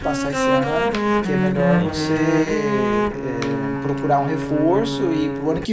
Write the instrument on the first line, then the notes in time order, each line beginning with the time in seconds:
cello
0.02 C#4
0.33 C4
0.62 A#3
0.92 G#3
1.24 F#3
1.57 F3
1.85 D#3
2.49 G#3
3.12 C#3